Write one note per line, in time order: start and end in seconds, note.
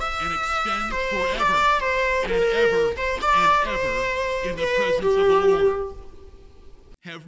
0.00 0.91 E5
0.91 1.36 C5
1.38 1.80 D5
1.80 2.25 C5
2.28 2.96 A#4
2.96 3.19 C5
3.21 3.65 D5
3.65 4.56 C5
4.56 5.01 B4
5.01 5.92 G4